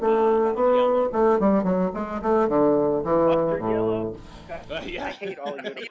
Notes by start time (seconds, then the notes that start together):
0.00 A3
0.54 B3
1.12 A3
1.39 G3
1.63 F#3
1.94 G#3
2.22 A3
2.48 D3
3.04 E3
3.58 A2